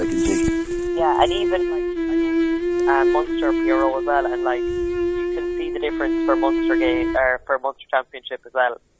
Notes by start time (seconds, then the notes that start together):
0.00 E4
0.66 F4
1.95 E4
2.60 F4
3.27 E4
3.94 F4
5.88 E4